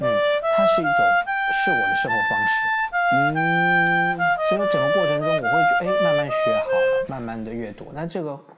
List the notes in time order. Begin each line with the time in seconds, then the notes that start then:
0.00 D5
0.41 E5
0.82 F5
1.25 G5
2.07 A5
2.91 F5
3.33 G5
4.17 F5
4.37 D#5
4.58 D5
5.20 D#5
5.41 F5
5.84 D5
6.27 D#5
6.65 C5